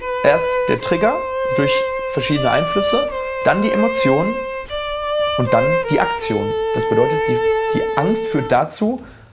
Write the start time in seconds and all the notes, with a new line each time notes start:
0.00 B4
0.80 C5
2.34 D5
3.10 C5
4.69 D5
5.45 C5
5.83 A#4
6.20 A4